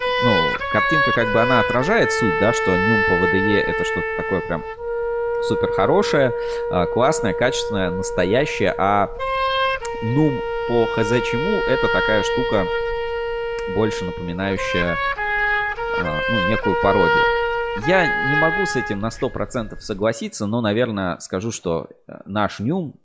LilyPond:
\new Staff \with { instrumentName = "oboe" } { \time 4/4 \tempo 4 = 101 b'4 cis''4 b'4 a'4~ | a'1 | ais'1~ | ais'2.~ ais'8 c''8~ |
c''8 ais'2.~ ais'8~ | ais'1~ | ais'8 c''8 cis''8 gis'4 ais'8 c''4 | ais'2 gis'2 | }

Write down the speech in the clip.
ну, картинка как бы она отражает суть, да, что Нюм по ВДЕ это что-то такое прям супер хорошее, а, классное, качественное, настоящее, а Нум по ХЗ чему это такая штука больше напоминающая, а, ну, некую пародию. Я не могу с этим на 100% согласиться, но, наверное, скажу, что э, наш Нюм